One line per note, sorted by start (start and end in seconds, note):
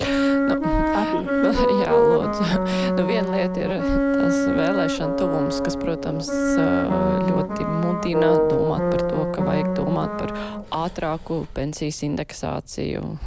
0.00 0.60 C#4
0.60 1.22 D#4
1.24 1.54 C#4
1.54 1.85 B3
1.88 2.19 A#3
2.20 2.49 G#3
2.49 3.74 F#3
3.76 4.99 C#4
4.99 6.24 C#3
6.26 6.87 C#4
6.87 7.47 F#3
7.47 8.10 G#3
8.11 8.73 D#3
8.75 9.37 F3
9.37 9.99 F#3
9.99 10.62 G#3